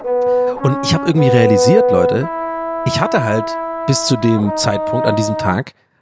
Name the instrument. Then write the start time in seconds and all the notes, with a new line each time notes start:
trombone
0.00 B3
0.59 C#4
1.13 B3
2.19 E4
4.45 D#4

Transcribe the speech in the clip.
Und ich habe irgendwie realisiert, Leute, ich hatte halt bis zu dem Zeitpunkt an diesem Tag